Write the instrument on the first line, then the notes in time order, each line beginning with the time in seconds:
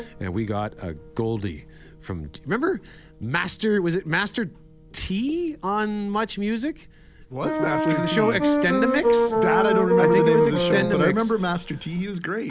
bassoon
0.00 D#3
7.43 D#4
8.38 D4
8.66 C4
9.02 A#3
9.29 A3
9.87 A#3
10.52 F3